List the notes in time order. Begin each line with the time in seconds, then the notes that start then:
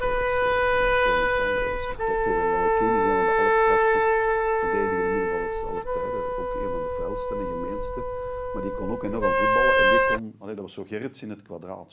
0.00 B4
1.98 A4
5.85 B4
9.20 C5